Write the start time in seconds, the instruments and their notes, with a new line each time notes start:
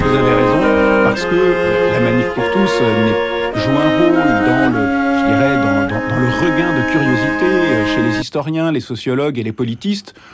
0.00 bassoon G#3, cello C4, violin D#4, clarinet G#4
0.60 bassoon G3, clarinet A#4
1.13 bassoon F3, cello F4, violin G#4, clarinet C5
2.36 bassoon A#3, violin A#4, clarinet C#5
3.52 bassoon C4, cello D#4, violin G#4, clarinet D#5
4.14 clarinet F5
4.41 clarinet F#5
4.71 bassoon C#4, cello C#4, clarinet F5
5.88 bassoon C4, cello D#4, clarinet G#5
7.04 bassoon G#3, violin C5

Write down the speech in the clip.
Vous avez raison, parce que euh, la manif pour tous euh, n'est joue un rôle dans le, je dirais, dans, dans, dans le regain de curiosité chez les historiens, les sociologues et les politistes